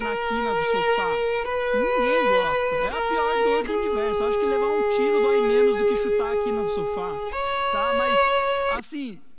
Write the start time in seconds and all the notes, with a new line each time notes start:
0.00 A#4
1.44 B4
2.91 A#4
3.66 G#4
7.31 C#5